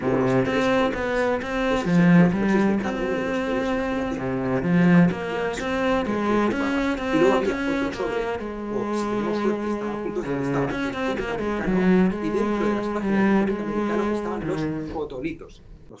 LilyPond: \new Staff \with { instrumentName = "cello" } { \time 4/4 \tempo 4 = 129 c4 c'4 b4 c'4 | f4 g4 c'2~ | c'4 c4 f4 ais4 | c'4 gis4 cis'4 c'4 |
cis'4 ais4 gis2~ | gis2 cis4 cis'8 c'8 | ais8 gis8 fis4 gis2 | g4 gis2 dis4 | }